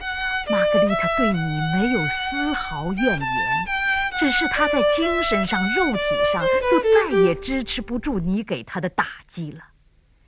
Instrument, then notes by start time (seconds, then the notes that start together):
violin
0.00 F#5
0.46 D5
0.89 E5
1.33 F#5
2.96 G5
3.20 A5
3.66 G5
4.11 F#5
4.56 D5
5.01 E5
5.48 F#5
5.93 D5
6.40 C5
6.61 B4
6.83 A4
7.10 G4